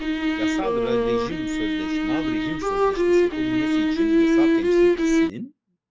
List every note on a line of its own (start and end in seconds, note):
0.00 0.62 D#4
0.62 1.29 A#3
1.31 2.61 D#4
2.61 2.95 G4
2.96 3.30 F4
3.32 3.96 D#4
3.96 4.62 E4
4.62 4.95 F4
4.98 5.30 E4